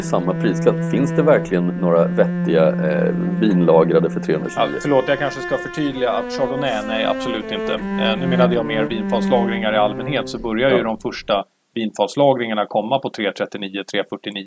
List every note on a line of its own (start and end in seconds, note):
0.00 1.48 E3
1.48 4.44 F3
4.44 5.93 F4
5.94 6.67 B3
6.67 7.41 C4
7.41 7.78 A3
7.80 8.16 G3
8.16 8.53 F3
8.54 8.90 D3
8.90 9.64 G3
9.65 10.39 C3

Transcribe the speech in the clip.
i samma prisklass. Finns det verkligen några vettiga eh, vinlagrade för 329? Ja, förlåt, jag kanske ska förtydliga att Chardonnay, nej absolut inte. Eh, nu menade jag mer vinfatslagringar i allmänhet så börjar ju Ja. de första vinfatslagringarna komma på 339, 349.